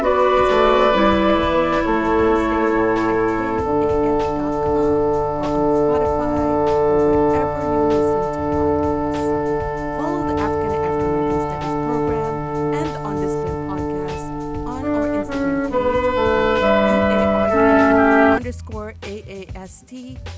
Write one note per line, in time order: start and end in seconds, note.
0.00 0.45 B3
0.00 0.91 F#4
0.00 1.84 B4
0.00 1.83 D5
0.50 0.94 A3
0.94 1.36 G3
0.94 3.61 E4
1.36 1.81 E3
1.83 2.71 A3
1.83 15.71 A4
1.83 3.60 C#5
2.71 3.61 A2
3.60 14.80 D3
3.60 17.49 D4
3.60 16.59 F#5
14.80 15.25 D4
15.27 15.70 C#4
15.70 16.15 B3
15.70 17.49 B4
16.15 16.60 A3
16.59 17.50 G3
16.59 18.38 E5
17.49 18.38 A3
17.49 18.38 C#4
17.49 17.93 A4
17.96 18.38 G4